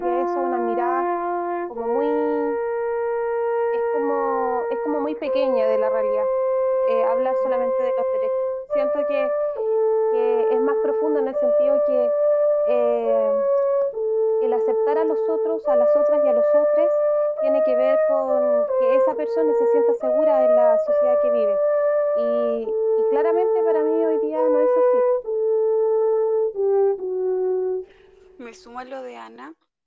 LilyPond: \new Staff \with { instrumentName = "horn" } { \time 4/4 \tempo 4 = 69 f'2 ais'2~ | ais'2 c''2~ | c''2 d''4 a'4~ | a'4 d''2 cis''4 |
a'2 d''2 | dis''4 d''8 c''8 ais'4 dis''4 | d''2 a'2 | b'4 a'4. g'8 fis'4 | }